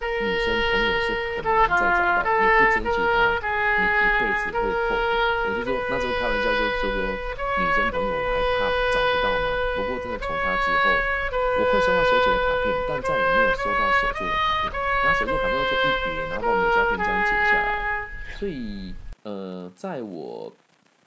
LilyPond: \new Staff \with { instrumentName = "oboe" } { \time 4/4 \tempo 4 = 106 ais'2~ ais'8 a'8 f'4 | a'4 ais'4 gis'2 | ais'2 b'2~ | b'4 cis''4 b'2~ |
b'2 cis''2 | b'2. c''4 | cis''4 dis''4 cis''4 c''4~ | c''4 ais'4 gis'2 | }